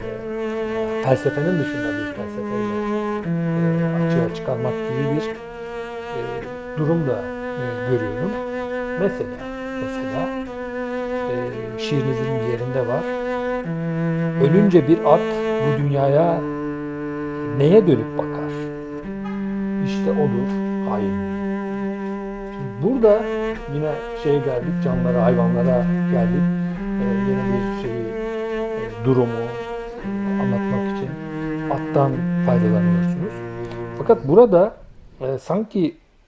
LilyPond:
\new Staff \with { instrumentName = "cello" } { \time 4/4 \tempo 4 = 56 a4 d'4 gis4 e4 | a4 ais4 b2~ | b8. c'4 b4 a4 b16~ | b8. e4 a4 d4~ d16~ |
d4.~ d16 g2~ g16~ | g4. a8 ais4 f4~ | f4 g4 a4 ais4 | g4 dis4 f4 ais,4 | }